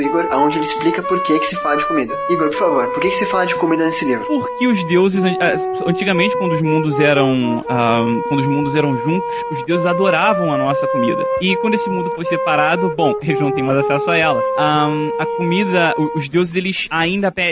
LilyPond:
\new Staff \with { instrumentName = "saxophone" } { \time 4/4 \tempo 4 = 118 a'2 cis''4 d''4 | cis''4 b'2.~ | b'2 fis'2 | b'4 ais'8 gis'8 g'8 dis'8 ais'4~ |
ais'2. c''4 | d''4 c''4. ais'4. | c''4 ais'8 gis'8 g'4 gis'4 | c''4 ais'2. | }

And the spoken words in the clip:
Igor, onde ele explica por que, que se fala de comida. Igor, por favor, por que, que se fala de comida nesse livro? Porque os deuses, antigamente, quando os mundos eram, ah, quando os mundos eram juntos, os deuses adoravam a nossa comida. E quando esse mundo foi separado, bom, eles não têm mais acesso a ela. Ah, a comida, o- os deuses, eles ainda